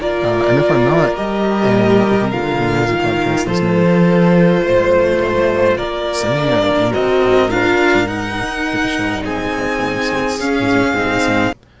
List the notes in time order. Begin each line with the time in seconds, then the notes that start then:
0.00 A#3 F4 A#4 D5
1.15 G3 G4 D#5
2.31 D3 F4 F5
2.88 D#3
3.46 F3 A4 C5
4.62 A3 C5
5.77 A#3 A#4 D5
6.36 D4
6.90 C4 F#4 D#5
7.49 D4 F4 F5
8.07 D#4 F#5
9.24 C4 G#4 G#5
10.39 C#4 F5
10.93 C4 D#4